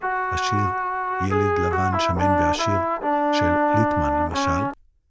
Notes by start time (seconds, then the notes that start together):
0.02 F#4
1.30 G#4
1.71 F#4
1.93 E4
2.18 D4
2.58 E4
3.01 D4
4.33 C#4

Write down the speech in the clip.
השיר ילד לבן, שמן ועשיר של ליטמן למשל,